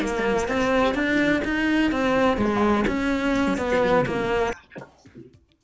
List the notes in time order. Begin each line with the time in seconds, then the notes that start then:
0.00 A#3
0.48 C4
0.94 D4
1.44 D#4
1.91 C4
2.37 G#3
2.87 C#4
3.57 B3
4.06 A#3